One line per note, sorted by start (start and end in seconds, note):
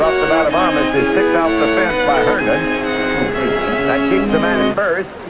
0.00 0.47 A#3
0.00 0.24 F#4
0.00 0.47 C#5
0.00 0.49 F#5
0.26 0.46 E4
0.46 0.94 C4
0.46 0.94 D#4
0.46 0.94 D#5
0.46 1.43 G#5
0.94 1.16 C#4
0.94 1.87 E4
0.94 1.41 G#4
1.16 1.40 B3
1.43 1.90 A3
1.43 1.87 C#5
1.43 2.37 F#5
1.87 2.38 B3
1.87 3.29 D#4
1.87 2.10 B4
2.13 2.37 A4
2.37 3.33 C4
2.37 4.50 G#4
2.37 2.83 G#5
2.83 3.31 F#5
3.33 4.24 C#4
3.33 4.28 C#4
3.33 4.28 E5
4.24 4.74 G#3
4.24 4.71 C4
4.24 4.74 D#5
4.51 4.74 F#4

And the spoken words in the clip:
up the bat of Armas is picked off the fence by Herndon. That keeps the man at first.